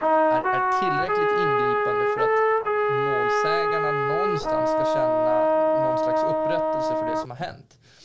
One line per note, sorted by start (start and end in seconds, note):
0.01 0.44 D#4
0.44 1.08 F#4
1.08 2.17 G#4
2.17 2.61 A4
2.65 4.41 G#4
4.43 7.25 D#4